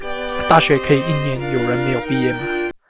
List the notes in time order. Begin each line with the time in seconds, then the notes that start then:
0.00 B3 G4 D5 G5
0.67 C4 C5 D#5
1.34 D4 F4 A#4 F5
2.02 D#4 G5
2.36 D4 F4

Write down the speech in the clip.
大学可以一年有人没有毕业吗？